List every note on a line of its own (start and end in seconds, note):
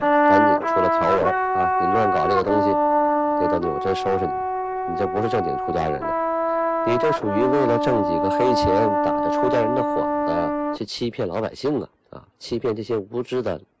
0.01 0.61 D4
0.61 1.21 E4
1.23 2.43 F#4
2.43 3.61 D4
3.61 6.01 F#4
6.01 7.21 E4
7.21 10.78 D4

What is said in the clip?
赶紧出了条文啊，你乱搞这个东西，这东西我真收拾你，你这不是正经出家人呢，你这属于为了挣几个黑钱，打着出家人的幌子去欺骗老百姓啊啊，欺骗这些无知的